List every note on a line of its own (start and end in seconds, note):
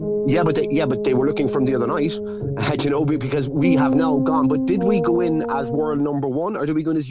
0.00 2.40 G#3
2.41 3.61 C#3
3.61 4.77 C4
4.77 5.97 A#3